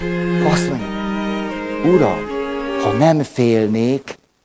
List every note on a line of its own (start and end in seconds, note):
0.00 0.75 F3
0.00 0.75 F4
0.00 0.74 G#4
0.00 0.76 C5
0.75 1.53 G3
0.75 2.26 D#4
0.75 1.90 A#4
0.75 1.49 D#5
1.49 2.28 G#3
1.49 2.25 C5
1.93 2.66 G#4
2.26 3.02 A#3
2.26 3.02 C#4
2.26 3.02 C#5
2.66 3.02 G4